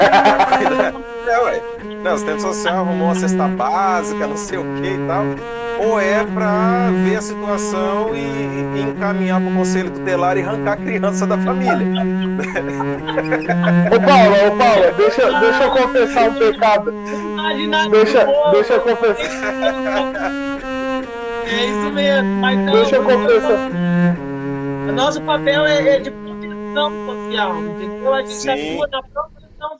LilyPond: \new Staff \with { instrumentName = "cello" } { \time 4/4 \tempo 4 = 67 cis'8 c'8 ais4 gis4 fis4 | gis4 cis4 ais8 gis8 fis4 | gis4 cis4 fis4 cis4 | fis2 cis8 dis8 f8 fis8 |
gis8 ais8 c'8 cis'4 gis4.~ | gis8 ais4 c'4 cis'8 c'8 ais8 | gis8 g4 gis8 c'8 f8 cis4 | dis4 gis2. | }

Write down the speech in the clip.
é, ué. Não, assistente social arrumou uma cesta básica, não sei o que e tal ou é para ver a situação e, e encaminhar para o conselho tutelar e arrancar a criança da família. ô Paula, ô Paula, deixa, deixa eu confessar um pecado. Deixa, deixa eu confessar. É isso mesmo, mas não, deixa eu confessar. Nosso papel é, é, de proteção social, entendeu? A gente Sim. atua na proteção